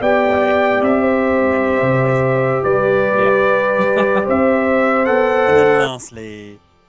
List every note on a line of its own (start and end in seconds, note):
0.00 0.81 B3
0.00 5.05 G4
0.00 1.02 D5
0.00 0.83 G5
0.81 1.81 C4
0.81 2.63 E5
1.02 2.63 C5
1.81 2.62 C3
2.63 4.27 G3
2.63 4.24 B4
2.63 4.25 D5
4.24 5.08 C4
4.24 5.87 C5
4.24 5.05 E5
5.05 5.48 B3
5.05 5.86 A4
5.05 5.86 F#5
5.48 5.87 A3